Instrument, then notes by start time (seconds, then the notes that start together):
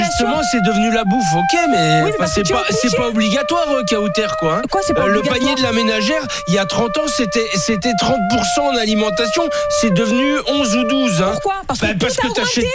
flute
0.00 F5
1.05 G5
1.56 F5
2.06 D#5
3.14 D5
4.12 D#5
4.70 D5
5.19 C5
6.24 D5
7.81 F5
8.86 D#5
9.37 D5
9.89 C5
10.44 D5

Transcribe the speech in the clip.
d'ajustement c'est devenu la bouffe, ok, mais, Oui, mais enfin, c'est tu es pas obligatoire euh, Kauter quoi. hein. Quoi, c'est pas Euh, le panier de la ménagère, il y a 30 ans, c'était c'était 30% en alimentation, c'est devenu 11 ou 12 hein. Pourquoi? Parce que Bah, parce tout que a t'achètes augmenté.